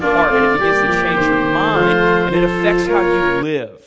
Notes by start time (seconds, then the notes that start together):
0.00 A#3 D4 F4 D5
0.28 A3 C4
0.59 G3 A#3 G4
0.87 F3
1.15 D#3 C5
1.72 F3 A3 F4
2.28 F4 A4
2.86 A#3 A#4 C#5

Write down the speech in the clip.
heart and it begins to change your mind and it affects how you live.